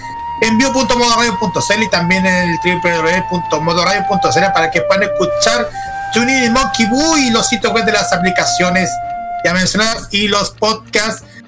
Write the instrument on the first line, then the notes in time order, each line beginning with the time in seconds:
flute
0.00 A#5
1.91 A5
3.83 G5
4.74 D5
5.71 G5
7.63 F5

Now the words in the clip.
envío.modoradio.cl y también el www.modoradio.cl para que puedan escuchar TuneIn y Monkey Boo y los sitios web de las aplicaciones ya mencionadas y los podcasts